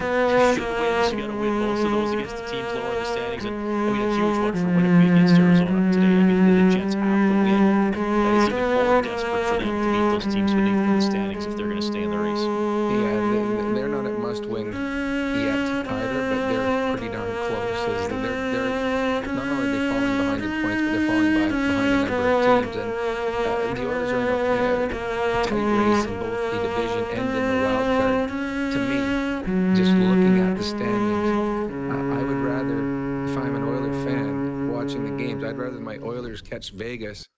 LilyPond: \new Staff \with { instrumentName = "cello" } { \time 4/4 \tempo 4 = 53 b8 ais8 gis4 ais4 gis4 | f4 fis4 g4 gis8 b8 | ais8 gis8 g4 gis2~ | gis4 cis'4 c'4 ais4 |
c'4 cis'4 dis'4 cis'8 b8 | ais4 b4 ais8 gis8 ais4 | c'4 cis'4 fis4 gis4 | cis1 | }